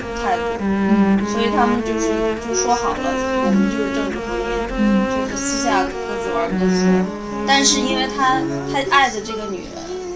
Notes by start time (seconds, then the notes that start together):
0.00 A#3
0.59 G3
1.20 G#3
1.78 A3
2.37 A#3
2.96 C4
3.53 C#4
4.13 A#3
4.69 C4
5.32 C#4
5.90 A#3
6.50 F#3
7.04 G#3
8.25 C#3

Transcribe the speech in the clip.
态度，嗯。所以他们就是就说好了，我们就是政治婚姻，嗯。就是私下各自玩各自的。但是因为他他爱的这个女人，